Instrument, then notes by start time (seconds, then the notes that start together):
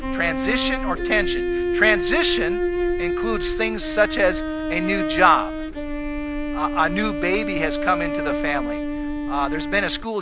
viola
0.00 C4
0.97 F4
3.79 D#4
5.74 D4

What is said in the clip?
transition or tension. Transition includes things such as a new job, a new baby has come into the family. Uh, there's been a school